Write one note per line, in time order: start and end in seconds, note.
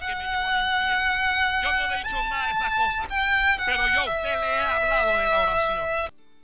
0.00 2.03 F#5
2.03 3.05 A5
3.09 3.58 G5
3.58 4.06 F#5
4.06 6.09 E5